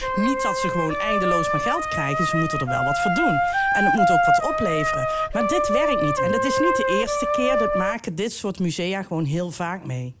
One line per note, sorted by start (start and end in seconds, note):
0.01 0.88 C5
0.88 1.76 D5
1.76 2.64 D#5
2.66 3.52 F5
3.52 3.96 G5
3.97 4.39 F5
4.39 5.27 D#5
5.33 6.16 D5
6.16 7.04 C5
7.06 7.94 D5